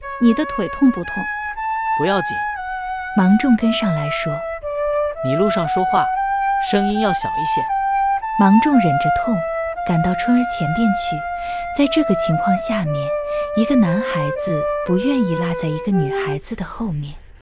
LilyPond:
\new Staff \with { instrumentName = "flute" } { \time 4/4 \tempo 4 = 117 cis''2 gis''4 a''4 | gis''4 fis''2 e''4~ | e''4 d''4 e''4 fis''4 | g''4 fis''8 g''8 a''4 g''4 |
a''4 f''4 e''4 f''4~ | f''2. e''4 | f''8 e''8 d''2 c''4 | d''4 b'2 g'4 | }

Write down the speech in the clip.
你的腿痛不痛？不要紧。”芒种跟上来说：“你路上说话声音要小一些。”芒种忍着痛赶到春儿前边去，在这个情况下面，一个男孩子不愿意落在一个女孩子的后面。